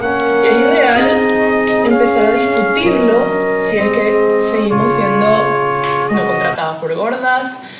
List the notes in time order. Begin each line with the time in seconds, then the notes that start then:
0.00 A#3 C#4 A#4 F#5
0.95 C4 D#4 G#4 D#5
1.87 C#4 F5
2.82 F#3 A#4 D#5
3.76 G#3 C4 G#4
4.69 C#3 F4 C#5
6.08 F#4 D#5